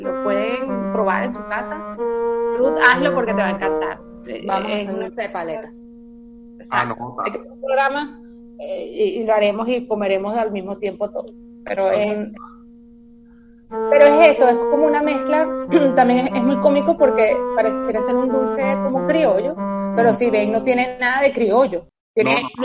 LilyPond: \new Staff \with { instrumentName = "bassoon" } { \time 4/4 \tempo 4 = 92 c'4 g4 gis4 ais4 | dis8 f8 g8 dis8 ais2~ | ais1~ | ais1~ |
ais1~ | ais4 a4 ais4 c'4 | f4 g4 a8 b8 c'8 b8 | a8 g8 f4 g4 c4 | }